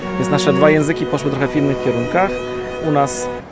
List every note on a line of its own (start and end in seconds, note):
0.00 0.75 F#3
0.00 3.40 F#4
0.00 0.79 A#4
0.00 0.76 C#5
0.75 2.65 B2
0.75 3.40 B4
0.75 3.40 D#5
2.69 3.40 B3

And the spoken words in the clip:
Więc nasze dwa języki poszły trochę w innych kierunkach. U nas